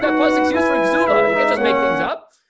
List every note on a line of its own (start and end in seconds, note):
0.00 0.53 D#4
0.00 0.53 F#4
0.00 1.53 B4
0.00 0.52 F#5
0.53 1.32 E4
0.53 1.06 E4
0.53 1.06 G#5
1.06 1.57 G#3
1.06 1.56 E5
1.32 1.58 D#4
1.53 2.08 A#3
1.53 2.08 C#4
1.53 2.06 C#5
1.53 2.08 F#5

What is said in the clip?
That pasuk's used for gzula. You can't just make things up.